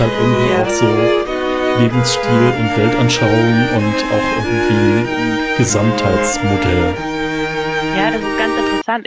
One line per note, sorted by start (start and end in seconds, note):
0.00 0.63 G#3
0.00 0.30 G#4
0.00 0.61 B4
0.00 0.63 D#5
0.30 0.62 F#4
0.63 1.25 A#3
0.63 1.26 F4
0.63 0.94 A#4
0.63 1.25 D5
0.94 1.26 G#4
1.25 1.88 B3
1.25 1.89 D#4
1.25 1.90 F#4
1.25 1.88 D#5
1.89 2.22 A#3
1.89 2.52 G#4
1.89 2.52 B4
1.89 3.16 F5
2.22 2.53 G#3
2.52 3.15 A#3
2.52 3.16 D4
2.52 3.79 A#4
3.15 3.47 D#4
3.15 4.43 D#4
3.15 3.78 G5
3.50 3.81 D4
3.78 4.41 C4
3.78 4.42 C5
3.78 5.04 G#5
4.41 5.04 D4
4.41 5.05 F4
4.41 5.69 A#4
5.04 5.67 D#4
5.04 6.31 D#4
5.04 5.67 G5
5.68 6.30 G#3
5.68 6.34 C5
5.68 6.95 F5
6.30 6.94 A#3
6.30 6.95 D4
6.30 8.82 A#4
6.95 8.20 D#3
6.95 8.22 D#4
6.95 8.21 G5
8.20 8.82 D#4
8.20 8.82 G4
8.20 8.82 A#5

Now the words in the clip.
halt irgendwie ja. auch so Lebensstil und Weltanschauung und auch irgendwie ein Gesamtheitsmodell. Ja, das ist ganz interessant.